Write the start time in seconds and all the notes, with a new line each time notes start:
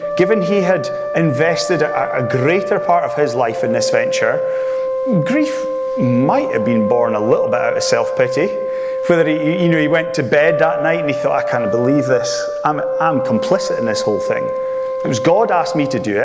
0.00 D5
3.47 C5
10.39 D5
12.71 C5